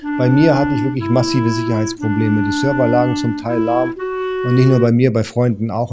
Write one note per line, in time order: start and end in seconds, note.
0.00 0.97 D4
0.97 1.95 E4
1.98 3.45 D4
3.45 3.94 E4
3.95 4.89 F#4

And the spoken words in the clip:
Bei mir hatte ich wirklich massive Sicherheitsprobleme. Die Server lagen zum Teil lahm und nicht nur bei mir, bei Freunden auch.